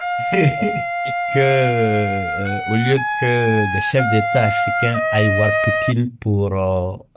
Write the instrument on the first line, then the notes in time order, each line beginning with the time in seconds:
trumpet
0.00 F5
2.45 F#5
2.95 G#5
3.97 F5
4.93 D#5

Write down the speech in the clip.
que euh, au lieu que des chefs d'État africains aillent voir Poutine pour euh,